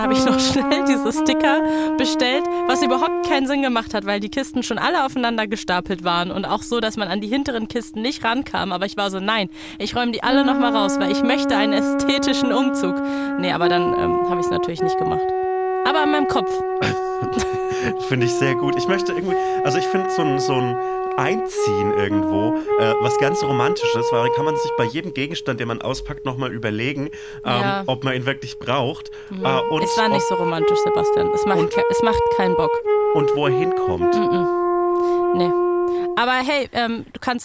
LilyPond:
\new Staff \with { instrumentName = "saxophone" } { \time 4/4 \tempo 4 = 53 c'8 cis'8 dis'4 f'4 dis'4~ | dis'1~ | dis'4 cis'2. | f'4 fis'2. |
f'4 fis'2 gis'8 dis'8 | gis'4 ais'4 gis'2~ | gis'2 ais'4 gis'4 | ais'4 gis'8 fis'8 f'2 | }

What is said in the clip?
habe ich noch schnell diese Sticker bestellt, was überhaupt keinen Sinn gemacht hat, weil die Kisten schon alle aufeinander gestapelt waren und auch so, dass man an die hinteren Kisten nicht rankam. Aber ich war so, nein, ich räume die alle nochmal raus, weil ich möchte einen ästhetischen Umzug. Nee, aber dann ähm, habe ich es natürlich nicht gemacht. Aber an meinem Kopf. Finde ich sehr gut. Ich möchte irgendwie, also ich finde so ein, so ein Einziehen irgendwo, äh, was ganz Romantisches, weil kann man sich bei jedem Gegenstand, den man auspackt, nochmal überlegen, ähm, Ja. ob man ihn wirklich braucht. Äh, und, es war nicht ob, so romantisch, Sebastian. Es macht, Und- es macht keinen Bock. und wo er hinkommt. Nee. Aber hey, ähm, du kannst